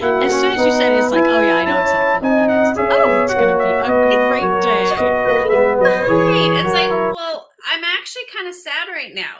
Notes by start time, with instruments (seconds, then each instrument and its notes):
0.00 tuba A#3, trombone E4, horn F#4, trumpet F#5
0.29 trombone C#4
0.55 tuba B3, trombone D#4, horn B4
1.12 tuba E4, trombone E4, trumpet G#5
1.65 tuba C#4, horn C#5, trumpet A5
2.21 tuba C4, trombone D#4, horn D#5, trumpet G#5
2.48 trumpet F#5
2.75 tuba C#4, trombone G#4, horn C#5, trumpet E5
3.04 tuba B3
3.28 trombone F#4, trumpet F#5
3.36 tuba A#3
3.58 trumpet E5
3.86 tuba B3, horn B4, trumpet D#5
4.40 tuba F#3, horn A#4, trumpet C#5
4.96 tuba B3, horn B4, trumpet D#5
5.27 tuba A#3
5.48 tuba G#3, trombone B3, trumpet E5
5.77 tuba F#3, trumpet D#5
6.06 tuba E3, trombone G#4, trumpet C#5
6.61 tuba F#3, trombone F#4, horn A#4
6.89 trombone E4